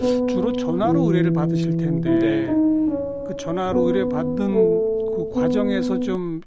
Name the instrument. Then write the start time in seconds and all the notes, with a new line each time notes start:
tuba
0.00 B3
0.83 E3
2.04 E4
2.47 D#4
2.87 C#4
3.72 B3
4.52 A3
5.34 B3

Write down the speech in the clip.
주로 전화로 의뢰를 받으실 텐데 네. 그 전화로 의뢰 받은 그 과정에서 좀